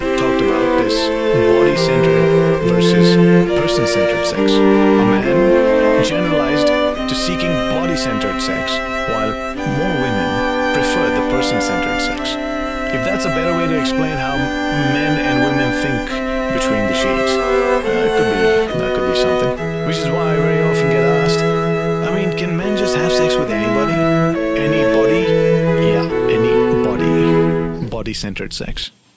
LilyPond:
<<
  \new Staff \with { instrumentName = "violin" } { \time 4/4 \tempo 4 = 69 c''1 | d''4 ais'4 c''4 d''4 | dis''4 e''2 g''4~ | g''4 f''4 e''2 |
g''2~ g''8 e''4.~ | e''8 fis''4 dis''4 e''4.~ | e''2 dis''4 e''4 | cis''4 b'4 a'4 gis'4 | }
  \new Staff \with { instrumentName = "violin" } { \time 4/4 g'4 a'4 ais'4 a'4 | ais'4 d'4 c'4 g'4~ | g'1~ | g'1~ |
g'2.~ g'8 c''8~ | c''4. b'2~ b'8~ | b'1~ | b'8 a'4 gis'8 fis'4 e'4 | }
  \new Staff \with { instrumentName = "viola" } { \time 4/4 e'4. f'8 g'4 f'4~ | f'4 g'4 f'8 dis'8 d'4 | c'2. d'4~ | d'2. c'4~ |
c'8 d'2 c'4 g'8~ | g'8 a'4 fis'4 gis'4.~ | gis'2 fis'4 e'4~ | e'2~ e'8 b4. | }
  \new Staff \with { instrumentName = "cello" } { \time 4/4 c'8 b8 a4 e4 f4 | ais4 g4 a4 b4 | c'2. b4~ | b2 c'2~ |
c'8 b2 c'4. | b8 a4 b4 e4.~ | e2 b4 gis8 e8 | a4 e4 b,4 e4 | }
>>